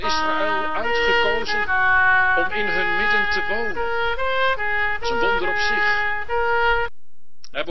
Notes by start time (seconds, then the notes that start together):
0.02 D#4
0.82 A#4
1.47 G#4
1.66 F#4
2.49 G#4
3.75 A#4
4.17 C5
4.57 G#4
5.01 A#4
5.41 G#4
6.28 A#4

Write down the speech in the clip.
Israël uitgekozen om in hun midden te wonen. Dat is een wonder op zich. We